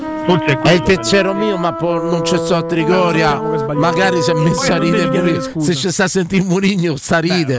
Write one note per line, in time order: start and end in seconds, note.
0.00 0.92 D#4
0.93 1.85 E4
1.85 2.77 E3
2.77 3.69 A3
3.72 4.58 B3
4.58 5.50 C4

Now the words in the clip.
forse è È quello. il pensiero mio, ma po- non c'è stato a Trigoria. sbagliamo. Magari si è messo poi a ridere pure. Se ci sta a sentire Murigno, sta a ride.